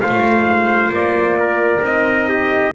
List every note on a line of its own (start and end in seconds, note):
0.00 0.89 A3
0.00 1.82 F4
0.00 1.38 C5
0.00 0.91 F5
0.89 1.80 A#3
0.89 1.84 D5
1.39 2.28 A#4
1.80 2.71 C4
1.80 2.71 D#4
1.80 2.71 D#5
2.28 2.71 G4